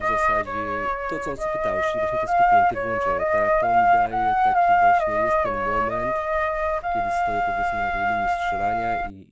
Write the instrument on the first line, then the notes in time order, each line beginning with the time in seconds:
flute
0.00 D#5
0.45 C#5
1.37 D#5
2.26 F5
2.74 C#5
3.18 D#5
3.62 F5
4.10 F#5
4.55 F5
4.99 D#5
5.44 C#5
5.89 D#5
6.82 F5